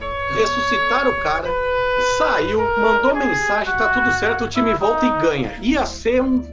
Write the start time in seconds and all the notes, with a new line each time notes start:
0.00 C#5
1.44 B4
2.58 A#4
3.13 G#4
3.65 F#4
4.54 E4
4.79 D#4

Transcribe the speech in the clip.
ressuscitaram o cara, saiu, mandou mensagem, tá tudo certo, o time volta e ganha. Ia ser um,